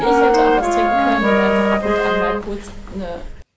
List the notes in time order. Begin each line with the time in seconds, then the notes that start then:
0.00 A#3 C#4 A#4 F#5
0.29 D#4 C5
0.60 G#3 F4 C#5 F5
0.91 C#4
1.20 G3 A#4 D#5
1.81 G#3 G#4 C5